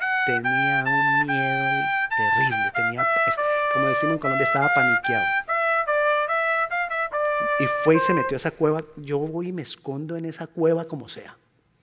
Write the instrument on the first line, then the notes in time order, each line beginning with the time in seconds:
trumpet
0.00 F#5
0.43 G5
0.84 A5
1.27 G5
2.10 A5
2.50 G5
2.73 F5
2.97 E5
3.36 D5
4.23 E5
4.60 F5
5.03 G5
5.47 E5
5.86 D5
6.27 E5
6.70 F5
6.89 E5
7.12 D5
7.93 C5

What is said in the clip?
tenía un miedo terrible, tenía, como decimos en Colombia, estaba paniqueado. Y fue y se metió a esa cueva. Yo voy y me escondo en esa cueva como sea.